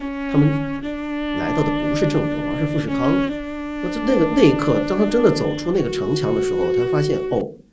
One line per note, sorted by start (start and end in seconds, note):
0.00 0.82 C#4
0.82 2.88 D4
2.88 3.28 C#4
3.28 5.75 D4
5.76 7.40 F#4